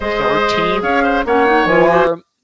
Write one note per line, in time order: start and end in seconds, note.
0.00 0.82 G#3
0.00 1.25 G#4
0.00 0.82 C5
0.00 0.81 D#5
0.81 1.24 C#4
0.81 1.03 C#5
0.81 1.23 F5
1.03 1.24 C5
1.25 1.64 A#3
1.25 1.46 C#4
1.25 1.89 C#5
1.25 1.66 F#5
1.46 1.66 D#4
1.64 2.06 F3
1.64 1.89 F4
1.64 2.07 G#5
1.89 2.07 F#4
1.89 2.07 C5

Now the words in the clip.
third team, or